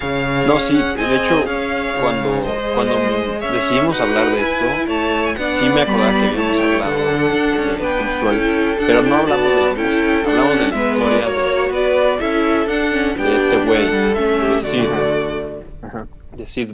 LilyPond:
<<
  \new Staff \with { instrumentName = "violin" } { \time 4/4 \tempo 4 = 123 f''4. fis''8 gis''4 f''4~ | f''4 dis''2 e''4 | fis''4 gis''4 a''8. gis''16 fis''4 | b''4 a''8 g''8 fis''2 |
g''2 fis''8 g''8 a''4 | g''4 fis''4 e''8 d''8 cis''4 | d''4 e''4 fis''4 g''4 | fis''4 e''4 d''2 | }
  \new Staff \with { instrumentName = "violin" } { \time 4/4 cis''2 dis''4 cis''4~ | cis''4 c''2 cis''4 | b'2 cis''4 d''4~ | d''4 cis''4 a'2 |
b'4 a'2 d''4 | a'2 b'4 cis''4 | b'4 a'2 g'4 | a'4. g'8 fis'2 | }
  \new Staff \with { instrumentName = "viola" } { \time 4/4 gis'1~ | gis'1 | fis'4 e'2 d'4 | b4 e'4 d'2~ |
d'4 e'4 d'8 e'8 fis'4 | e'4 d'8 cis'8 b4 fis'4~ | fis'4 e'4 d'8 cis'8 d'4~ | d'4 cis'4 a2 | }
  \new Staff \with { instrumentName = "cello" } { \time 4/4 cis4 cis'4 c'4 cis'4 | cis4 gis2 cis'4 | dis'4 e'4 a4 b4 | g4 a4 d4 d'8 cis'8 |
b4 cis'4 d'4 b4 | cis'4 d'4 gis4 ais4 | b4 cis'4 d'4 b4 | a8 g8 a4 d2 | }
>>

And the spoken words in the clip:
no, sí, de hecho, cuando, cuando decidimos hablar de esto, sí me acordaba que habíamos hablado de Pink Floyd, pero no hablamos de la música, hablamos de la historia de, de este güey, de Sid, Ajá, ajá, de Sid